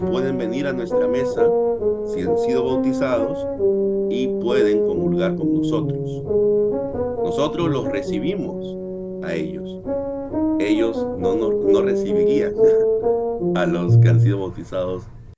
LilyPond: \new Staff \with { instrumentName = "tuba" } { \time 4/4 \tempo 4 = 134 fis2 b4 ais4 | gis4 ais4 c'4 cis'4 | g2 gis4 f4 | dis4 cis4 gis4 cis'8 b8 |
ais4 cis8 cis'8 fis2~ | fis2 cis'4 dis'4 | cis'8 b8 ais8 gis8 g4 gis4 | a4 ais4 f4 ais,4 | }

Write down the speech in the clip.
pueden venir a nuestra mesa si han sido bautizados y pueden comulgar con nosotros. Nosotros los recibimos a ellos. Ellos no, no, no recibirían a los que han sido bautizados